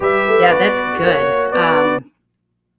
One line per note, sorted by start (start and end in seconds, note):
0.00 0.24 G3
0.00 0.49 G4
0.00 0.98 B4
0.00 0.49 E5
0.27 0.48 A3
0.48 0.98 B3
0.48 1.99 F#4
0.48 0.99 D5
0.99 1.52 A#3
0.99 1.49 C#5
0.99 1.51 C#5
1.51 1.99 B3
1.51 1.99 B4
1.51 1.99 D5